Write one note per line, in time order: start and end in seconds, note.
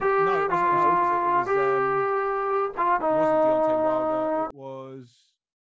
0.00 0.50 G4
0.50 1.46 F4
1.46 2.71 G4
2.77 3.00 F4
3.00 4.50 D#4